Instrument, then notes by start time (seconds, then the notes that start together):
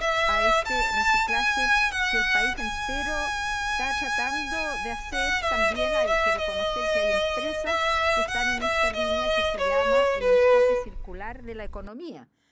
violin
0.00 E5
0.64 A5
1.28 G#5
1.91 F#5
2.57 G#5
5.11 F#5
5.42 E5
5.75 D#5
6.06 E5
6.37 D#5
7.65 E5
8.27 F#5
8.61 E5
8.93 D#5
9.58 C#5
10.20 B4